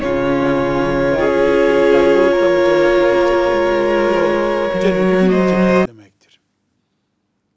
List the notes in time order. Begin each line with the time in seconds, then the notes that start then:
0.00 C#3 C#4 F4 C#5
1.16 C#4 F4 G#4
2.32 A#3 A#4
3.51 G#3
4.70 F#3 F#4
5.28 C5 D#5